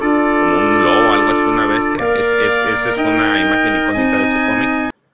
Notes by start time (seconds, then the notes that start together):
0.00 D4 F4 A4 D5
1.97 A#3 A#4 D5 F5
2.96 D#4 D#5 G5
3.93 C4 D#4 G#5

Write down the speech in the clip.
como un lobo, algo así, una bestia. Es, es, esa es una imagen icónica de ese cómic,